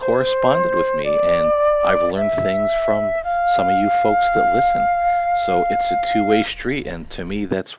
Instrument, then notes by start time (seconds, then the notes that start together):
flute
0.00 C5
1.03 D5
2.14 E5
3.23 F5